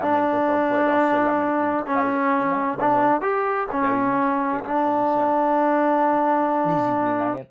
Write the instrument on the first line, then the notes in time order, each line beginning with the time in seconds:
trombone
0.01 D4
1.85 C#4
2.79 D4
3.21 G4
3.71 C#4
4.64 D4